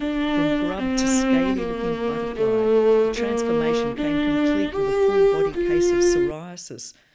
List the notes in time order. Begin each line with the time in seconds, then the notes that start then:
0.00 D4
0.78 C4
1.57 A#3
2.36 A3
3.16 A#3
3.97 D4
4.72 G4
5.54 F4